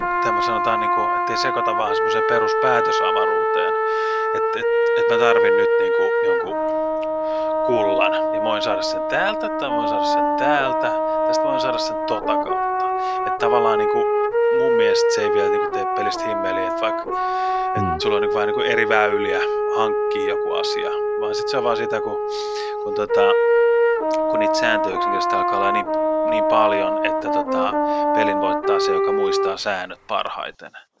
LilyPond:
\new Staff \with { instrumentName = "trombone" } { \time 4/4 \tempo 4 = 65 f'2 a'2~ | a'4 ais'2 dis'4~ | dis'2~ dis'8 d'4 dis'8~ | dis'4~ dis'16 d'16 fis'4 gis'4 ais'8~ |
ais'8 gis'8 fis'8 e'4 fis'4 gis'8~ | gis'1~ | gis'4 ais'4 dis'4 f'4 | dis'4. d'16 c'16 d'4 g'4 | }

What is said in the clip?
tämä sanotaan, niin kuin, että ei sekoita vaan semmoiseen peruspäätösavaruuteen, että, että, että mä tarvin nyt niin kuin jonkun kullan, ja voin saada sen täältä, tai voin saada sen täältä, tästä voin saada sen tota kautta. Että tavallaan niin kuin, mun mielestä se ei vielä niin kuin tee pelistä himmeliä, että vaikka että mm. sulla on niin vain niin eri väyliä hankkia joku asia, vaan sitten se on vaan sitä, kun, kun, tota, kun niitä sääntöjä yksinkertaisesti alkaa olla niin, niin paljon, että tota, pelin voittaa se, joka muistaa säännöt parhaiten.